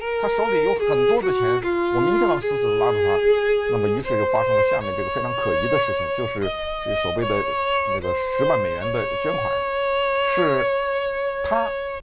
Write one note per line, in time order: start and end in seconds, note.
0.00 0.79 A#4
0.79 1.19 G#4
1.22 1.62 F#4
1.63 2.41 F4
2.41 4.01 G#4
4.04 4.80 C5
4.80 6.40 C#5
6.42 7.21 D#5
7.21 8.01 C#5
8.01 8.80 C5
8.80 12.00 C#5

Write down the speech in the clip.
他手里有很多的钱，我们一定要死死的拉住他。那么，于是就发生了下面这个非常可疑的事情，就是这个所谓的那个十万美元的捐款，是他